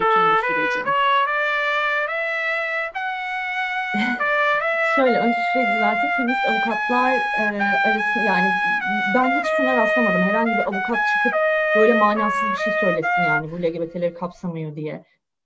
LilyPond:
\new Staff \with { instrumentName = "trumpet" } { \time 4/4 \tempo 4 = 143 a'4 b'4 cis''4 d''4~ | d''4 e''2 fis''4~ | fis''2 d''4 e''4 | f''2. g''4 |
gis''2 g''4 gis''4~ | gis''4 fis''4 f''8 dis''4.~ | dis''4 f''8 fis''8 gis''4 dis''4~ | dis''4 cis''4 dis''4 f''4 | }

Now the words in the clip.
bütün bu sürecin? Şöyle önce şurayı düzelteyim. Feminist avukatlar e, arasında yani ben hiç şuna rastlamadım. Herhangi bir avukat çıkıp böyle manasız bir şey söylesin yani bu LGBT'leri kapsamıyor diye.